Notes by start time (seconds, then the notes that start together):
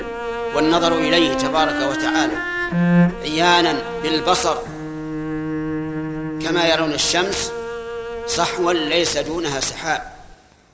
0.00 A#3
0.77 C4
1.57 D4
1.91 D#4
2.34 F4
2.71 F3
3.10 A#3
4.66 D#3
6.99 A#3